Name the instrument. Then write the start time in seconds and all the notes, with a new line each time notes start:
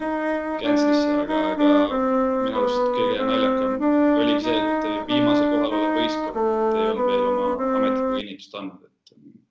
bassoon
0.00 D#4
0.63 D4
1.27 D#4
1.57 D4
1.89 C4
2.52 B3
3.18 C4
3.79 D4
4.42 D#4
5.08 D4
5.69 D#4
6.34 A3
6.95 B3
7.57 C4